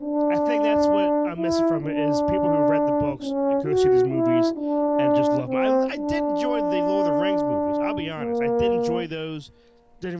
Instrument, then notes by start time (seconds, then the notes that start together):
horn
0.00 D4
1.35 E4
1.82 D4
3.20 C#4
3.64 F#4
4.09 E4
4.55 D4
5.45 C4
5.92 D4
8.17 A#3